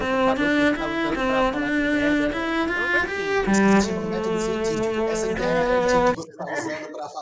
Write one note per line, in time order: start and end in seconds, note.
0.00 0.36 C4
0.36 0.75 D4
0.75 1.14 E4
1.15 1.53 C4
1.53 2.30 D4
2.32 2.68 E4
2.68 3.07 F4
3.07 3.45 G4
3.46 3.83 G3
3.83 5.37 A3
5.38 6.15 B3